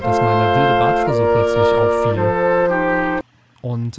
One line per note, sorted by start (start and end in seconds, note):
0.00 1.10 A3
0.00 2.69 F4
0.00 1.05 C5
0.00 1.08 F5
1.05 2.15 A#3
1.05 2.12 A#4
1.05 2.15 D5
2.15 3.21 F3
2.15 2.69 A4
2.15 3.21 C5
2.69 3.21 D#4
2.69 3.21 G4